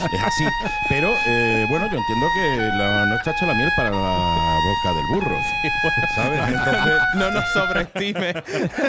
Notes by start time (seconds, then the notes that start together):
0.00 A#5
0.64 G#5
1.97 A#5
2.58 F#5
3.25 G#5
3.92 A#5
5.20 G#5
6.52 F#5
7.16 F5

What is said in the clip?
es así. Pero, eh, bueno, yo entiendo que la- no está hecha la miel para la boca del burro. ¿Sabes? Entonces, No nos sobreestime.